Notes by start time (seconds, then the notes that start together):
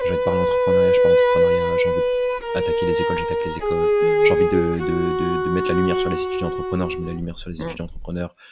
0.00 B4
2.41 A#4
3.59 G#4
4.78 F#4